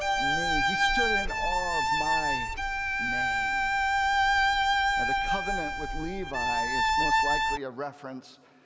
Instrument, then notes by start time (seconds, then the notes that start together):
violin
0.00 G5
1.29 A5
2.57 G5
6.33 A5